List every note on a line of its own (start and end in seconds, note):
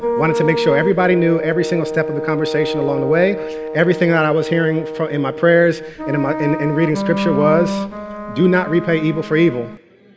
0.00 0.93 A#3
0.93 5.93 D#3
5.97 6.92 D#4
6.92 7.87 G3
7.89 9.77 G#3